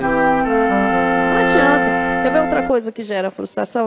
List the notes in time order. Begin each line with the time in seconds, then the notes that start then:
0.00 E3 C4 G4 G5
0.43 A3 A4 F5
0.68 G3
0.90 F3